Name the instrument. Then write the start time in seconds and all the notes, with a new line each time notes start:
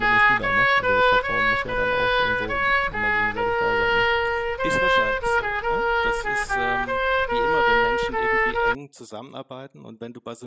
oboe
0.00 G#4
0.42 C#5
0.82 B4
1.22 C#5
1.67 B4
2.48 C#5
2.92 G#4
3.35 A#4
4.58 C5
5.22 A#4
5.42 G#4
5.62 A#4
6.24 G#4
6.48 G4
6.87 C5
7.28 A#4
8.12 A4
8.53 A#4